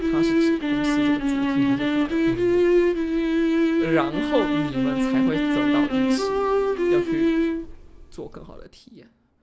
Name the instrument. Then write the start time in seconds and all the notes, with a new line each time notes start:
viola
0.00 E4
0.61 D4
1.19 C#4
1.78 D4
2.10 E4
2.36 F4
2.94 E4
4.12 D4
4.73 C4
5.32 D4
5.89 C4
6.17 G4
6.77 F4
7.05 E4